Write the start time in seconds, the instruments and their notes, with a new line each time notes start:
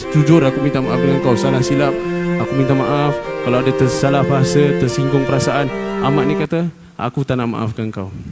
0.00 cello C4, viola E4, violin G4 C5
0.81 cello F3, viola F4, violin A4
1.19 cello G3, violin A#4
1.62 cello A3, violin C5
2.03 cello F3
2.43 cello A#3, violin D5
2.82 violin A#4
3.22 cello D#3, viola G4, violin C5
4.04 cello F3, viola F4, violin A4
4.86 cello A#3, violin A#4 D5
5.68 cello G3, viola G4, violin E5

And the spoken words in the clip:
Jujur aku minta maaf dengan kau. Salah silap, aku minta maaf. Kalau ada tersalah bahasa, tersinggung perasaan. Ahmad ni kata, aku tak nak maafkan kau.